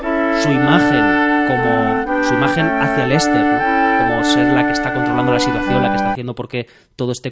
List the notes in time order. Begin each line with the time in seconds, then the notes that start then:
0.00 C#4 E4 A4 E5
0.51 D4 F#5
1.54 A3 C4
2.04 B3 D4 G4 G5
2.55 A3 C#4 A4
3.08 D4 F#5
3.59 C#4 E4 G5
4.08 D4 F#5
5.10 B3 B4
5.65 G3 G5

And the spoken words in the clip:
su imagen como su imagen hacia Lester, ¿no? Como ser la que está controlando la situación, la que está haciendo porque todo esté